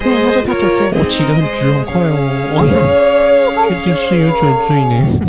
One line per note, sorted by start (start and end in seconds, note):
0.00 0.45 G#3
0.00 0.42 G#4
0.00 0.45 C5
0.00 0.45 D#5
0.42 0.89 F4
0.42 0.91 A#4
0.49 0.93 A#3
0.49 0.92 C#5
0.92 1.39 C4
0.92 1.39 D#4
0.92 1.15 G#4
0.92 1.85 D#5
1.17 1.39 A#4
1.39 1.87 G#3
1.39 5.10 G#4
1.39 1.85 C5
1.85 5.10 C#4
1.85 5.10 C#5
1.85 5.10 F5